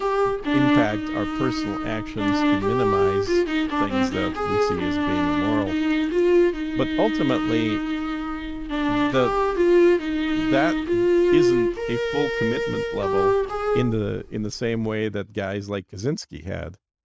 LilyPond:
\new Staff \with { instrumentName = "viola" } { \time 4/4 \tempo 4 = 138 g'4 d'4 dis'2~ | dis'4 d'4 g'4. f'8 | dis'8 d'8 c'8 dis'8 gis'4 d'4~ | d'4 dis'4 f'4 dis'4~ |
dis'1 | d'4 g'4 f'4 dis'4~ | dis'4 f'2 ais'4~ | ais'2 g'4 gis'4 | }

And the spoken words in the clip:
impact our personal actions to minimize things that we see as being immoral. But ultimately, the that isn't a full commitment level in the in the same way that guys like Kaczynski had,